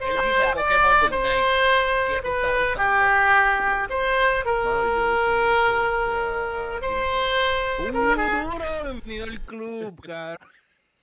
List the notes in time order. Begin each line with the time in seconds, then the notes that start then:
0.00 C5
0.56 D5
1.10 C5
2.23 B4
2.77 G4
3.89 C5
4.45 A#4
6.81 C5
7.93 A#4
8.16 G#4